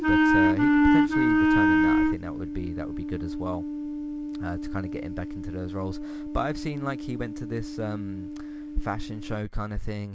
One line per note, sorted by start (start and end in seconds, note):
0.00 0.54 D#4
0.54 1.08 D4
1.08 2.14 D#4
2.14 9.37 D4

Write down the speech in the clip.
But uh, he could potentially return in that. I think that would be that would be good as well uh, to kind of get him back into those roles. But I've seen like he went to this um, fashion show kind of thing.